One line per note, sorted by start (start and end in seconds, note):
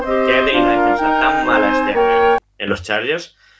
0.00 0.51 C4
0.00 0.71 C5
0.00 0.51 D#5
0.07 0.51 G4
0.51 0.98 D4
0.51 0.98 F4
0.51 0.97 F5
0.75 1.44 A#4
0.97 1.93 D#4
0.97 1.46 D#4
0.97 1.44 G5
1.44 1.92 C4
1.44 1.91 C5
1.44 1.93 G#5
1.92 2.38 A#3
1.92 2.38 A#4
1.92 2.38 C#5
1.92 2.38 G5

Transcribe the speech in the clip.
que haya tenido una defensa tan mala este año en, los Chargers,